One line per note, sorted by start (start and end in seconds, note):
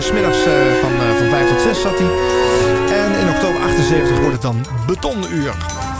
0.00 0.88 D#4
0.00 0.88 F#4
0.00 0.84 C5
0.00 0.87 F#5
0.84 1.32 C#4
0.84 1.74 F4
0.84 3.88 C#5
0.84 1.74 G#5
1.32 1.75 B3
1.74 2.17 A#3
1.74 3.04 F#4
1.74 2.61 A#5
2.17 2.61 B3
2.61 3.49 C#4
2.61 4.35 G#5
3.04 3.47 D#4
3.47 4.35 C#3
3.47 4.34 F4
3.92 4.35 B4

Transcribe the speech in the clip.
Smiddags eh, van, eh, van 5 tot 6 zat hij. En in oktober 78 wordt het dan Betonuur.